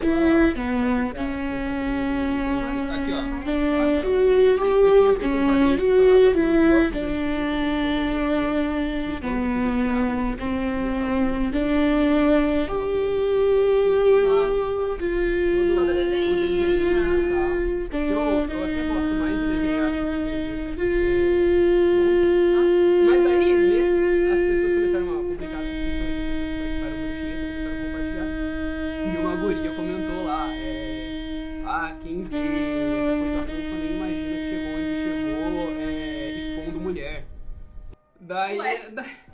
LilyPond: \new Staff \with { instrumentName = "viola" } { \time 4/4 \tempo 4 = 52 e'8 b8 cis'2 d'8 fis'8 | g'8 cis'8 fis'8 e'8 d'2 | b4 c'4 d'4 g'4~ | g'4 f'2~ f'8 d'8 |
dis'2 f'2~ | f'2 dis'2~ | dis'1 | d'4 dis'2. | }